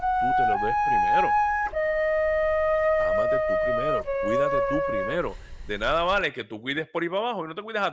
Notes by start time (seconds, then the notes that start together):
0.00 F#5
0.53 G#5
1.72 D#5
4.04 C#5